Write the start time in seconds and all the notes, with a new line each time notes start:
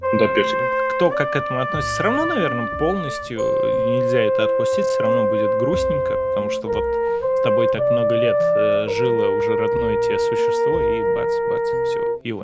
0.01 C5
1.10 D5
3.36 C5
6.66 A#4
7.21 C5
7.77 D5
8.86 A#4